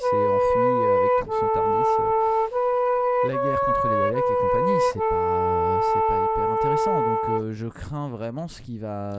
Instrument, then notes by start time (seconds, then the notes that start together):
saxophone
0.00 B4
1.26 A4
2.50 B4
3.30 C#5
4.11 B4
4.95 A4